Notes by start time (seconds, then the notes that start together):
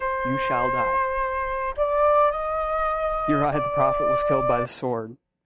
0.00 C5
1.76 D5
2.31 D#5
3.50 D5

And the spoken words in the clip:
You shall die. Uriah the prophet was killed by the sword.